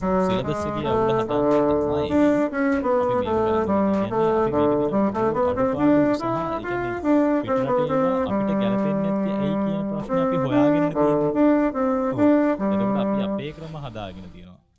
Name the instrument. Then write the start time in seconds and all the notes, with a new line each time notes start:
bassoon
0.01 F#3
0.42 G#3
0.83 A3
1.27 D3
2.08 D4
2.51 C#4
2.82 B3
3.24 A3
3.66 G3
4.09 A3
4.50 D3
4.91 G3
5.13 A3
5.33 B3
5.55 C4
5.77 D4
6.19 E4
6.62 F4
7.02 D4
7.46 C4
7.66 B3
7.87 C4
8.28 G3
10.07 C4
10.49 D4
10.93 D3
11.33 D4
11.73 C4
12.15 D4
12.58 G3